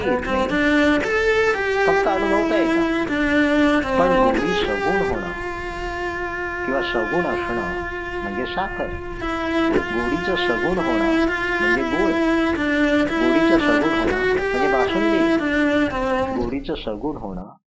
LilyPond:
\new Staff \with { instrumentName = "cello" } { \time 4/4 \tempo 4 = 117 b8 c'8 d'4 a'4 g'4 | e'2 d'4. c'8~ | c'8 gis'8 g'4 f'2~ | f'1~ |
f'2 e'4 f'4~ | f'4 e'4 f'4 e'4~ | e'8 d'4 e'4 d'8 e'8 fis'8 | g'4 e'4 d'4 c'4 | }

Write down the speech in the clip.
येत नाही. फक्त अनुभवता येतं. पण गोडी सगुण होणं किंवा सगुण असणं म्हणजे साखर गोडीचं सगुण होणं म्हणजे गोळ गोडीचं सगुण होणं म्हणजे बासुंदी. गोडीचं सगुण होणं